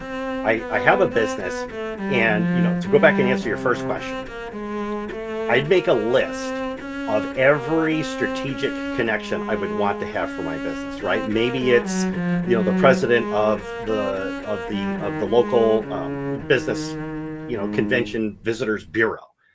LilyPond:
\new Staff \with { instrumentName = "cello" } { \time 4/4 \tempo 4 = 106 c'4 b4 c'8 b8 a8 g8 | f4 g4 c4 c'8 ais8 | gis4 a4 ais4 c'4 | cis'4 ais4 c'4 cis'4 |
gis2 cis'4. c'8 | ais8 gis8 fis8 f8 fis4 gis4 | ais8 c'8 cis'8 ais8 g8 dis8 gis4 | cis4 dis2 gis,4 | }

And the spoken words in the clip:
I I have a business, and you know to go back and answer your first question, I'd make a list of every strategic connection I would want to have for my business, right? Maybe it's you know the president of the of the of the local um, business you know convention visitors bureau